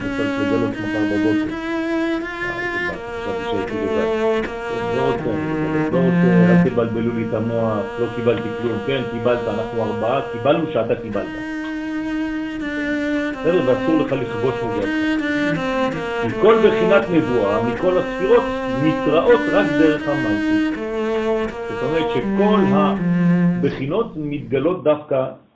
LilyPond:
\new Staff \with { instrumentName = "cello" } { \time 4/4 \tempo 4 = 81 cis'4 dis'4 e'4 f'4 | ais4 a4 ais4 dis4 | f4 ais2.~ | ais2. dis'4~ |
dis'4 d'4 c'4 ais4 | dis'8 d'8 c'8 ais8 a4 ais4 | c'2 d'4 dis'4 | a4 ais4 g4 f4 | }